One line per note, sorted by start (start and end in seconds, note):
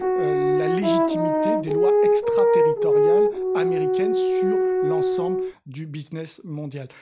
0.00 0.82 F#4
0.82 1.09 E4
1.09 1.64 D#4
1.66 2.22 G#4
2.22 2.76 A#4
2.76 3.32 G#4
3.32 5.54 F#4